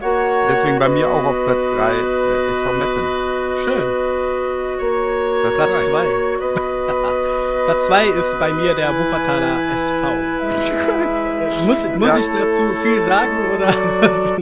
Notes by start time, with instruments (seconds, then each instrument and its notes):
0.00 bassoon A#3, clarinet F#4, oboe C#5, flute F#5
0.81 bassoon B3, oboe B4, flute D#5
4.78 bassoon A#3, oboe C#5, flute C#5
6.39 bassoon B3, oboe B4, flute D#5
8.81 bassoon E3, clarinet E4, flute G#5
10.39 bassoon G#3, flute E5
11.99 bassoon A3, oboe A4, flute C#5
13.23 bassoon G#3
13.58 bassoon F#3, clarinet F#4, flute D5